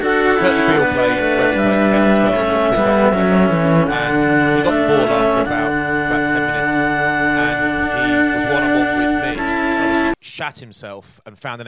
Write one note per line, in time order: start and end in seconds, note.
0.00 0.39 D4
0.00 0.37 F#4
0.00 0.79 A4
0.00 1.56 F#5
0.37 0.77 C#4
0.37 0.75 E4
0.77 1.16 B3
0.77 2.34 D4
0.77 2.32 B4
1.20 1.54 A3
1.54 2.32 G3
1.54 3.86 E5
2.32 2.72 A3
2.32 2.74 C#4
2.32 10.11 A4
2.74 3.11 G3
2.74 3.12 B3
3.11 3.50 F#3
3.11 3.90 C#4
3.50 3.87 E3
3.86 4.65 D3
3.86 5.06 D4
3.86 4.64 F#5
4.66 5.44 A3
4.66 5.44 E5
5.06 5.45 C#4
5.44 7.80 D3
5.44 9.34 D4
5.44 9.34 F#5
7.80 9.35 D4
9.35 10.13 C#4
9.35 10.14 E4
9.35 10.14 A5